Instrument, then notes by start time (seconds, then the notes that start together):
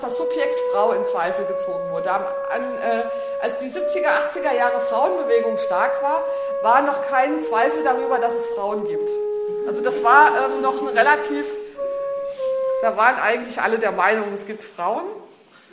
horn
0.00 B4
1.23 C#5
3.72 D5
4.34 C#5
7.26 B4
7.41 A#4
8.66 G#4
11.75 C#5
12.36 C5